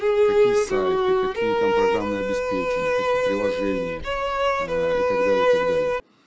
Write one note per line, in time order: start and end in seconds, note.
0.00 0.67 G#4
0.69 1.35 F#4
1.35 2.00 A#4
2.00 4.00 B4
4.03 4.68 C#5
4.68 6.00 B4